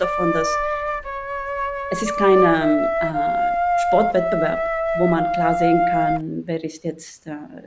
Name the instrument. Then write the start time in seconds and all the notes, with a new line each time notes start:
flute
0.00 D5
1.03 C#5
2.05 D5
2.59 E5
3.12 F5
4.12 E5
5.16 F5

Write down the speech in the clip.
davon, dass es ist kein äh, Sportwettbewerb, wo man klar sehen kann, wer ist jetzt äh,